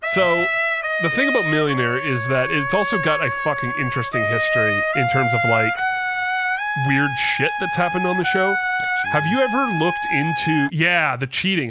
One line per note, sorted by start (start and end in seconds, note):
0.02 0.82 E5
0.82 1.64 D#5
1.67 4.12 C#5
4.12 4.93 D#5
4.93 5.75 F5
5.76 6.58 F#5
6.58 8.22 G#5
8.23 9.04 F#5
9.04 10.68 G#5